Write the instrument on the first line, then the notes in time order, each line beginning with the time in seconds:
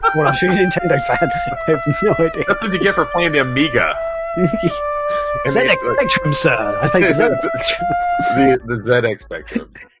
flute
0.01 G5
0.78 F5
1.55 E5
2.33 D5
3.92 E5
4.69 D5
5.44 C5
6.60 D5
7.01 E5
7.77 F5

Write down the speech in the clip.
well, I'm a Nintendo fan. I have no idea. That's what you get for playing the Amiga. ZX Spectrum, sir. I think the ZX Spectrum. the, the ZX Spectrum.